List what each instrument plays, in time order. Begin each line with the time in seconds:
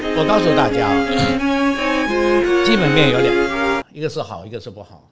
0.00 cello C4, viola D#4, violin G#4 D#5
0.68 viola C#4, cello C#4, violin F5
1.06 viola C4
1.37 viola C#4, violin C#5 G#5
1.76 cello C4, viola D#4
2.06 cello G#3, viola F4, violin C5
2.43 cello A#3, violin C#5 F#5
2.76 cello C4, viola D#4, violin G#4
3.12 cello C#4, viola F4, violin F5
3.48 viola G4, violin A#4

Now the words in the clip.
我告诉大家，基本面有两个嘛哈，一个是好，一个是不好。